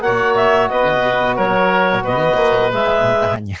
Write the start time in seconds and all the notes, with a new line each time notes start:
0.00 A#3 F#4 C#5 F#5
0.35 E5
0.68 B3 B4 D#5
1.35 F#3 A#4 C#5
2.03 B3 B4 D#5
2.35 A#3
2.72 G#3 G#4 E5